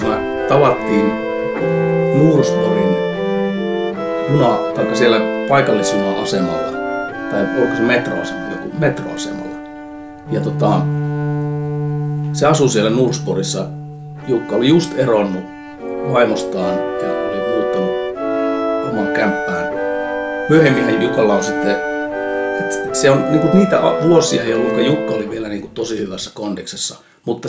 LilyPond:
<<
  \new Staff \with { instrumentName = "clarinet" } { \time 4/4 \tempo 4 = 76 c''2. d''4~ | d''4 e''4 c''4 d''4 | e''8 f''8 g''2 fis''4~ | fis''1~ |
fis''1~ | fis''4 d''2 e''4 | fis''4 g''2 fis''4 | g''4 e''4.~ e''16 d''16 c''4 | }
  \new Staff \with { instrumentName = "horn" } { \time 4/4 g'4 a'8 b'8 c''2 | b'8 a'8 b'4 a'4 g'4~ | g'4 a'2.~ | a'1~ |
a'1 | fis'2 b'4 a'4~ | a'4 b'4 a'2 | g'4. a'8 b'4 a'4 | }
  \new Staff \with { instrumentName = "horn" } { \time 4/4 e'2 g'4 a'4 | g'8 f'8 e'2 d'4 | c'8 d'8 e'2 d'4~ | d'1~ |
d'1 | cis'4 d'8 e'8 fis'4 e'4 | d'2 e'4 d'4~ | d'4 c'4 b4 e'4 | }
  \new Staff \with { instrumentName = "double bass" } { \time 4/4 c'8 b8 a4 e4 f4 | g4 gis4 a4 b4 | c'4 cis'2 d'4~ | d'4 d2.~ |
d2 d'2 | ais4 b2 cis'4 | d'4 b4 cis'4 d'4 | b4 c'4 gis4 a4 | }
>>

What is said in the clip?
Mä tavattiin Nursborin juna, tai siellä paikallisjuna-asemalla, tai oliko se metroasema, joku metroasemalla. Ja tota, se asui siellä Nursborissa. Jukka oli just eronnut vaimostaan ja oli muuttanut omaan kämppään. Myöhemmin Jukalla on sitten, että se on niin niitä vuosia, jolloin Jukka oli vielä niin tosi hyvässä kondiksessa, mutta